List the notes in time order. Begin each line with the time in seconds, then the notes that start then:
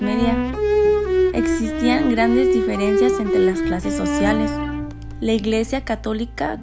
0.00 B3
0.53 G#4
1.05 F#4
1.35 E4
1.62 D#4
2.17 F#4
2.73 G4
3.25 F#4
3.53 E4
3.83 D4